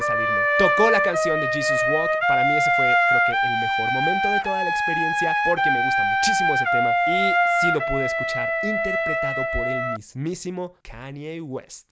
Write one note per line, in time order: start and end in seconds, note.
0.00 1.11 D5
1.13 2.21 D#5
2.21 3.32 F5
3.32 4.43 G5
4.44 5.55 G#5
5.56 6.65 G5
6.65 7.76 F5
7.79 9.96 E5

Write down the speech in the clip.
salirme. Tocó la canción de Jesus Walk, para mí ese fue creo que el mejor momento de toda la experiencia porque me gusta muchísimo ese tema y sí lo pude escuchar interpretado por el mismísimo Kanye West.